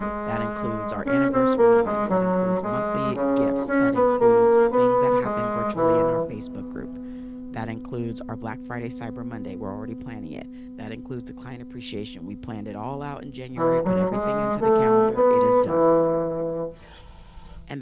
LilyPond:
\new Staff \with { instrumentName = "bassoon" } { \time 4/4 \tempo 4 = 115 gis2 cis'8 c'8 ais8 gis8 | fis4 gis4 cis4 cis'8 b8 | ais4 b4 gis4 e4 | b1~ |
b1~ | b1~ | b2 e8 fis8 gis4 | a4 b4 e2 | }